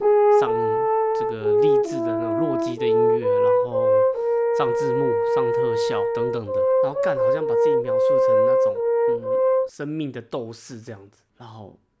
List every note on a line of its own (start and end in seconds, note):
0.01 0.45 G#4
0.45 1.37 A4
1.41 1.84 G#4
1.84 2.76 E4
2.77 3.21 A4
3.21 3.67 B4
3.71 4.14 C5
4.14 6.45 A#4
6.46 6.92 C5
6.93 7.16 C#5
7.16 7.38 C5
7.38 7.84 A#4
7.84 8.74 C5
8.74 9.21 A#4
9.22 9.68 C5